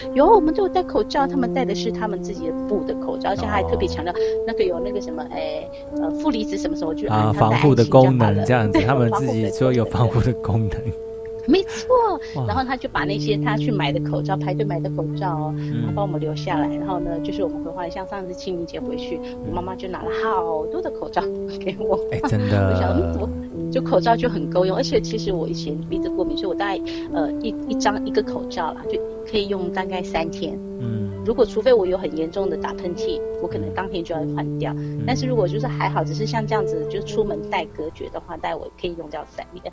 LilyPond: \new Staff \with { instrumentName = "tuba" } { \time 4/4 \tempo 4 = 51 c'4 f4 c'4 b8 a8 | b8 cis'8 d'4 d4 a4~ | a2. d4~ | d2 d'4 cis'4 |
b4 a4 g8 a8 b4 | e2 e'4 d'8 c'8 | b8 a8 g2 fis8 g8 | a4 d2 a8 gis8 | }